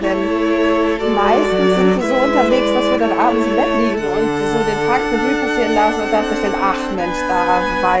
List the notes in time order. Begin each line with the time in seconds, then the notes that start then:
0.00 A3 E4 A4 C#5
0.98 G#3 F#4 D5
1.51 F#3
1.99 G#3 E4 B4 E5
2.50 D5
3.00 A3 A4 C#5
3.97 D3 D4 F#5
5.01 D4
5.99 C4
6.97 B3 B4 G#5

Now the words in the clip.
denn meistens sind wir so unterwegs, dass wir dann abends im Bett liegen und so den Tag Revue passieren lassen und dann feststellen, ach Mensch, da war